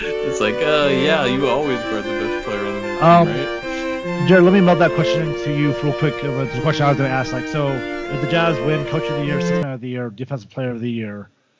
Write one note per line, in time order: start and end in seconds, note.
0.00 0.19 D4
0.00 0.61 F#4
0.00 0.40 A4
0.00 1.59 D5
0.21 0.41 C#4
0.40 0.80 B3
0.40 0.80 B4
0.61 0.80 G4
0.80 1.19 F#3
0.80 1.20 A4
0.80 1.21 C5
1.19 1.40 G3
1.19 1.60 G4
1.19 1.38 B4
1.38 1.61 A3
1.38 1.58 C5
1.59 1.81 B3
1.59 1.82 D4
1.59 2.02 D5
1.59 2.80 G5
1.82 2.03 C4
1.82 2.02 E4
2.02 2.43 D4
2.02 2.43 F4
2.02 2.22 C5
2.23 2.41 B4
2.41 2.83 E4
2.41 2.80 G4
2.41 3.21 C5
2.80 3.61 F4
2.80 3.23 F4
2.80 3.21 A5
3.21 3.62 A#3
3.21 3.60 D5
3.21 4.02 G5
3.60 4.03 C4
3.60 4.01 E4
3.60 4.41 C5
4.01 4.43 F3
4.01 6.42 F4
4.01 4.43 A5
4.43 4.83 A#3
4.43 4.83 A#4
4.43 4.83 D5
4.83 5.24 A3
4.83 5.22 C5
4.83 5.24 C5
5.22 6.43 A#3
5.22 8.06 A#4
5.22 6.43 D5
6.42 7.23 D#3
6.42 7.63 D#4
6.42 7.65 G5
7.25 7.64 D#4
7.64 8.04 D4
7.64 9.49 F4
7.64 8.45 F5
8.06 8.86 A3
8.06 8.83 C5
8.45 8.85 D#5
8.83 9.25 A#3
8.83 9.23 A#4
8.83 9.25 D5
9.25 9.63 F3
9.25 9.63 A4
9.25 9.63 C5
9.49 9.63 D#4